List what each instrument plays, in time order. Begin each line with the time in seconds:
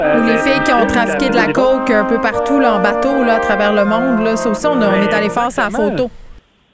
0.00 bassoon C4, clarinet D#4, oboe G4, flute D#5
0.77 bassoon G3, flute A#4
1.12 clarinet D4, oboe F4
1.53 bassoon G#3, clarinet C4, oboe D#4, flute C5
2.29 clarinet A#3, bassoon A#3, oboe D4, flute D5
3.06 bassoon D#3, oboe G4, flute C5
3.84 bassoon F3, clarinet A3, oboe F4
4.21 oboe D#4
4.60 bassoon A#2, clarinet F3, oboe D4, flute A#4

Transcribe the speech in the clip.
euh, Ou les filles qui ont trafiqué de la coke un peu partout, là, en bateau, là, à travers le monde, là. Ça aussi, on, a- on Ben, est allé faire sa photo.